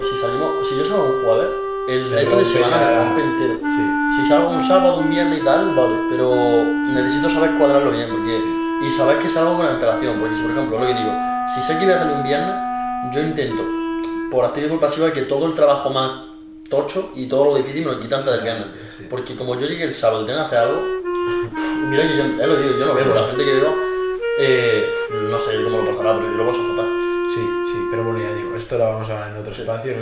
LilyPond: \new Staff \with { instrumentName = "clarinet" } { \time 4/4 \tempo 4 = 67 g'2~ g'8 f'8 e'4 | d'4 c'8 d'8 e'4 d'4~ | d'4 e'2 dis'4 | b2. e'4 |
dis'1~ | dis'2. fis'8 f'8 | dis'4 gis'4 fis'4 ais'4 | gis'8 fis'8 f'2. | }